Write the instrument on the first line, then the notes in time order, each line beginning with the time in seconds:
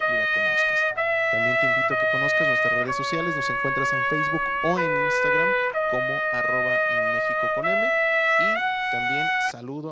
trumpet
0.00 D#5
0.96 E5
1.90 D#5
2.87 C#5
4.76 B4
5.73 D#5
7.62 E5
8.55 F#5